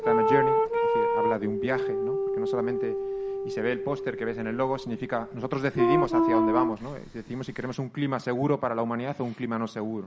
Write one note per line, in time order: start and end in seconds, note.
0.00 0.67 A4
0.69 1.36 A#4
1.36 5.72 G4
5.72 6.06 F4
6.07 6.74 E4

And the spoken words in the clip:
Climate Journey, que habla de un viaje, ¿no? porque no solamente y se ve el póster que ves en el logo, significa nosotros decidimos hacia dónde vamos, ¿no? Decidimos si queremos un clima seguro para la humanidad o un clima no seguro.